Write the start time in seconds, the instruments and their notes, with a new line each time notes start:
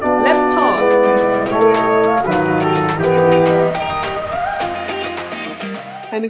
0.00 tuba B3, trombone D4, horn F#4, trumpet D5
0.74 tuba G#3, trombone B3, horn E4
1.49 trombone A3, tuba A3, trumpet C#5
2.20 tuba D#3, trombone F#3, horn F#4, trumpet B4
2.62 trumpet A4
2.95 tuba E3, trombone B3, horn E4, trumpet G4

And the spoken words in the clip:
Let's talk! Eine